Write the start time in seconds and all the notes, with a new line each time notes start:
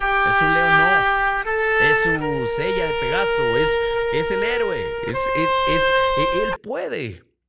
0.00 G4
1.45 A4
2.21 A#4
5.13 C5